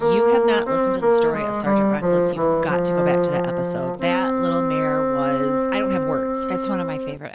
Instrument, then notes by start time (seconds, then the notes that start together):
bassoon
0.00 A#3
0.65 C4
1.01 A#3
1.32 G#3
1.64 G3
2.01 F3
2.35 E3
2.68 F3
3.98 C4